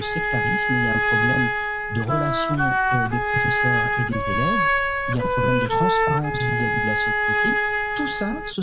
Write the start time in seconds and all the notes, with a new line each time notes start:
0.00 G#4
2.06 E4
2.57 F#4
3.10 G#4
4.11 C#5
5.18 B4
5.68 A4
6.23 G#4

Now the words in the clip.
sectarisme, il y a un problème de relation euh, des professeurs et des élèves, il y a un problème de transparence vis-à-vis de la société. Tout ça, ce